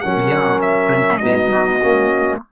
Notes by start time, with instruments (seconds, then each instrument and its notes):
0.00 tuba F#3, trombone C#4, horn A#4, trumpet F#5
0.61 trumpet E5
1.17 tuba B3, trombone D#4, horn F#4, trumpet D#5
1.82 tuba A#3, trombone C#4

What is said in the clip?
Я, в принципі, а, я знала, ти мені казав.